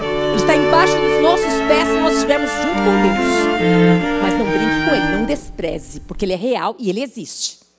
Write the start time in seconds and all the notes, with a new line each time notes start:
0.00 D3 F#4 A4 D5
1.42 A3 C#4 E5
2.26 D4 F5
2.72 G3 A#4
3.14 A3 C4 F4
3.37 D4
3.56 F3 D#4 A4
4.00 A#3 D4 A#4
4.45 D#3 D#4 G5
4.86 D4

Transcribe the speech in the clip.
Ele está embaixo dos nossos pés se nós estivermos junto com Deus. Mas não brinque com ele, não despreze, porque ele é real e ele existe.